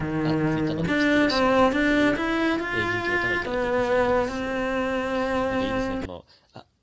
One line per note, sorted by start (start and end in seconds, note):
0.00 0.83 D#3
0.88 1.29 D4
1.29 1.72 C4
1.72 2.15 D4
2.16 2.59 E4
2.59 3.45 F4
3.45 4.28 B3
4.28 6.01 C4